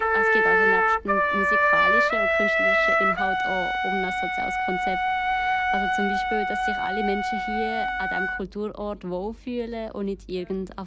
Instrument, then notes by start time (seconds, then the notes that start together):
trumpet
0.00 A4
1.07 D5
2.09 E5
3.16 F#5